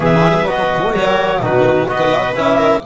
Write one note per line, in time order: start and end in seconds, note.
0.00 0.46 E3
0.00 0.45 G#4
0.00 0.92 B4
0.00 0.49 E5
0.46 0.92 B3
0.46 1.40 F#4
0.46 0.94 D#5
0.92 1.39 F#3
0.92 1.39 A#4
0.92 1.41 C#5
1.39 1.86 B2
1.39 1.87 D#4
1.39 1.88 F#4
1.39 1.88 B4
1.87 2.34 B3
1.87 2.34 F#4
1.87 2.57 B4
1.87 2.35 D#5
2.34 2.80 C#4
2.34 2.80 E4
2.34 2.80 E5
2.57 2.80 A#4